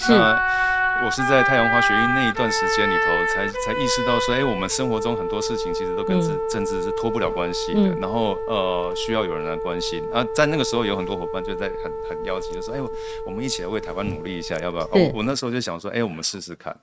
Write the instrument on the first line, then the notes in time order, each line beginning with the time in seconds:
oboe
0.00 F#4
1.17 G4
2.35 A4
3.53 B4
4.69 A4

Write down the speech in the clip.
那。我是在太阳花学运那一段时间里头，才才意识到说，哎，我们生活中很多事情其实都跟政政治是脱不了关系的。然后呃，需要有人来关心。啊，在那个时候有很多伙伴就在很很邀请，就说，哎，我们一起来为台湾努力一下，要不要？我我那时候就想说，哎，我们试试看。